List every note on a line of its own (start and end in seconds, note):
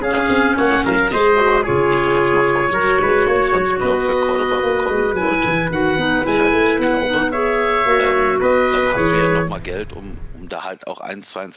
0.00 0.27 C#4
0.00 1.10 C#4
0.00 0.55 G#4
0.00 0.57 F5
0.29 0.56 C4
0.55 0.84 A#3
0.55 0.82 C#5
0.55 0.85 F#5
0.85 1.12 F#3
0.85 1.12 A#4
0.85 1.10 F5
1.10 1.67 G#3
1.10 1.36 G#4
1.10 1.62 C5
1.10 1.64 D#5
1.36 1.63 F#4
1.62 2.71 C#3
1.62 2.72 F4
1.62 2.71 G#4
1.62 3.80 C#5
2.71 2.98 F#3
2.71 5.15 F#4
2.71 3.00 A#4
3.01 3.27 G#3
3.01 3.27 B4
3.27 3.53 A#3
3.27 3.80 C#5
3.53 3.81 F#3
3.80 4.62 B3
3.80 7.31 B4
3.80 5.15 D#5
4.62 4.88 A#3
4.88 5.14 G#3
5.14 5.41 F#3
5.14 5.71 E4
5.14 5.69 G#5
5.44 5.70 E3
5.70 5.97 D#3
5.70 5.98 F#4
5.70 6.26 F#5
5.97 6.24 B3
5.97 6.23 D#4
6.23 6.52 G#3
6.23 7.04 E4
6.23 6.80 G#5
6.52 6.78 A3
6.78 7.85 B3
6.78 7.31 F#5
7.05 7.32 D#4
7.31 7.85 G#4
7.31 8.39 C#5
7.31 8.39 E5
7.85 8.39 A#3
7.85 8.92 F#4
8.39 8.96 B3
8.39 9.47 B4
8.39 8.95 D#5
8.92 9.50 E3
8.92 9.46 G#4
8.92 9.49 C#5